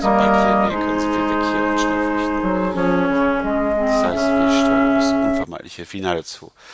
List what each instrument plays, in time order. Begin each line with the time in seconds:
0.00 bassoon G3, clarinet A#3, oboe A#4, flute D#5
0.69 bassoon G#3, clarinet D#4, oboe G#4, flute C5
2.42 bassoon F#3
2.73 bassoon F3, clarinet C#4, flute C#5
3.08 bassoon C#3
3.42 bassoon G#3, flute D#5
3.76 clarinet C4
4.09 bassoon C#3, clarinet C#4, flute E5